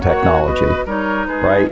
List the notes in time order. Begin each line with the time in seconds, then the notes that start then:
0.00 A#3 F#4 C#5 F#5
0.43 B3 B4 D#5
0.85 G3 D#4 A#4 C#5
1.26 G#3 G#4 B4